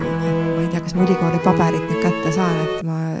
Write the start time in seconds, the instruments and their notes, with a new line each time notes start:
0.00 double bass E3, clarinet G#3, violin B3 E4
0.95 double bass D#3, clarinet B3, violin F#4 B4
1.40 double bass E3, clarinet E4, violin G#4
1.86 double bass A3, violin A4 C#5
2.36 double bass G#3, clarinet F#4, violin D#5
2.59 double bass F#3